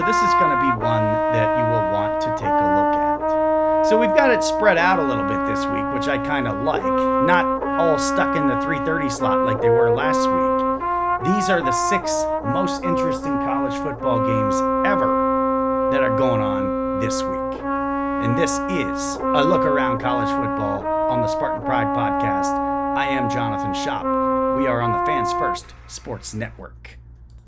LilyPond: \new Staff \with { instrumentName = "trombone" } { \time 4/4 \tempo 4 = 75 f'4 dis'2 d'4 | dis'2 cis'2~ | cis'8 c'4 cis'2 c'8 | ais8 c'4 f'8 fis'8 f'8 dis'8 cis'8 |
c'8 cis'4 c'2~ c'8~ | c'2 cis'2 | c'4 cis'4 dis'4 cis'4~ | cis'2 c'4 f'4 | }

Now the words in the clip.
this is going to be one that you will want to take a look at. So we've got it spread out a little bit this week, which I kind of like. Not all stuck in the 3:30 slot like they were last week. These are the six most interesting college football games ever that are going on this week. And this is a look around college football on the Spartan Pride podcast. I am Jonathan Shop. We are on the Fans First Sports Network.